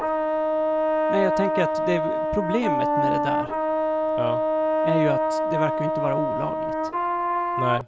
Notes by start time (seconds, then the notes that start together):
0.00 D#4
2.61 D4
3.49 D#4
6.92 F4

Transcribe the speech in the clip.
nej, jag tänker att det, problemet med det där Ja. är ju att det verkar inte vara olagligt. Nej.